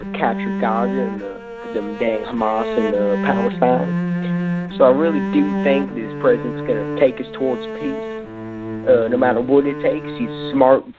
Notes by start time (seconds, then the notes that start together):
0.01 G3
1.19 A#3
2.38 A3
2.94 G3
3.51 F3
4.70 G3
5.88 D3
7.07 A3
8.24 A2
9.40 D3